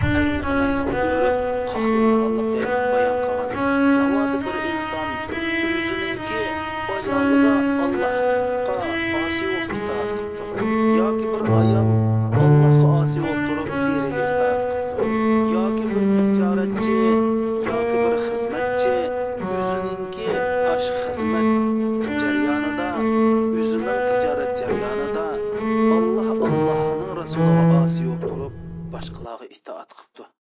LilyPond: \new Staff \with { instrumentName = "double bass" } { \time 4/4 \tempo 4 = 68 d'8 cis'8 b4 a4 b4 | cis'4 dis'4 e'4 dis'4 | cis'4 b4 e'4 gis4 | a4 a,4 d4 d'8 cis'8 |
b4 a4 g4 a4 | ais4 b4 fis4 b4 | a4 d'4 a4 b4 | gis4 a4 dis4 e4 | }